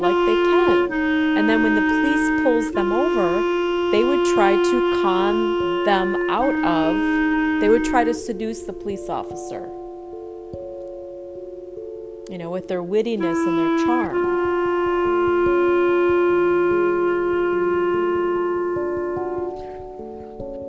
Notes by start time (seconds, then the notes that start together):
0.00 F4
0.88 D#4
2.72 F4
6.38 D#4
8.16 F4
13.17 E4
14.10 F4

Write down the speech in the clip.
like they can. And then when the police pulls them over, they would try to con them out of, they would try to seduce the police officer, you know, with their wittiness and their charm.